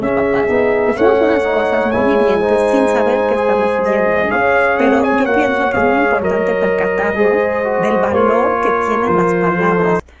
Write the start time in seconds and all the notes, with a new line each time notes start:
0.00 C#4 G#4 E5
0.47 B3 D#4
0.95 A3 C#4 C#5 F#5
1.43 D#4
1.91 G#3 E4 G#5
2.39 D#4 C5
3.35 G#4
3.85 D#5
4.31 C#4 C#5 F5
4.77 C4 F#5
5.03 G#5
5.25 A#3 F#4 F#5
5.72 G#3 G#4 F5
6.20 F#3 A#4 D#5
7.15 G#3 G#4 C5
7.64 F#4
8.11 A#3 F4 C#5
8.61 A#4
9.06 F3 C5
9.55 A4
9.82 D#4